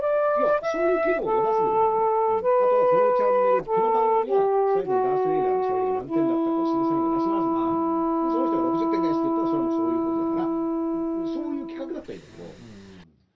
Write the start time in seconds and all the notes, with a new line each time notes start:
0.00 D5
0.61 E5
1.22 A4
2.41 B4
3.65 A4
4.24 G4
4.82 F#4
6.03 E4